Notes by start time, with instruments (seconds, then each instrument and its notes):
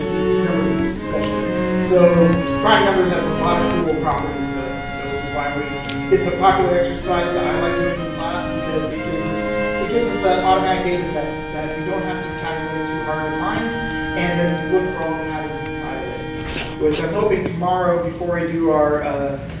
0.00 cello F#3, viola F#4, violin A4 C#5
0.49 viola E4
0.96 cello G#3, viola D#4, violin G#4 C5
1.47 cello F#3
1.92 cello F3, viola C#4, violin C#5
2.42 cello C#3
2.90 cello G#3, violin D#5
3.35 viola C4
3.86 cello C#3, viola C#4, violin F5
7.01 cello C#4, viola F4, violin D#5
7.50 violin C#5
7.96 cello C4, viola D#4, violin D#5
8.92 cello G#3, violin C5 F5
9.91 cello A#3, viola D4, violin A#4
10.90 cello D#3, viola D#4, violin G5